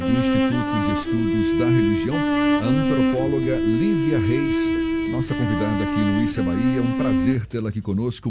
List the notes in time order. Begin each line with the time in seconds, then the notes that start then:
0.00 C4
0.51 D4
1.05 E4
2.11 D4
2.62 C4
3.17 E4
5.28 D4
6.34 C4